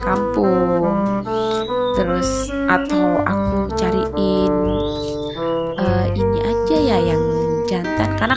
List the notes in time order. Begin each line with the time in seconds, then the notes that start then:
0.00 B3
0.41 C4
0.81 G3
1.24 A3
1.66 B3
2.05 C4
2.47 C#4
2.87 D4
3.27 G3
3.68 A3
4.11 D3
5.34 E3
5.75 F3
6.16 A#3
7.82 D#4